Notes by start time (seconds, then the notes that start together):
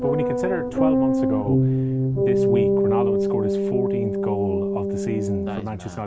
0.00 B3
0.75 C4
1.46 C3
2.15 G3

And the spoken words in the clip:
But when you consider 12 months ago, this week, Ronaldo had scored his 14th goal of the season that for Manchester mad.